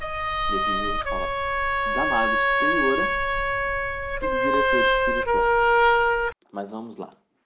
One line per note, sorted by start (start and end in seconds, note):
0.00 1.04 D#5
1.04 4.20 C#5
4.21 5.26 C5
5.26 6.31 A#4